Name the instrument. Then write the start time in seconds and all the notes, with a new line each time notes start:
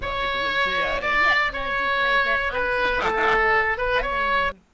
oboe
0.01 C#5
1.01 D5
1.52 C#5
2.52 B4
3.03 A4
3.77 B4
4.02 C#5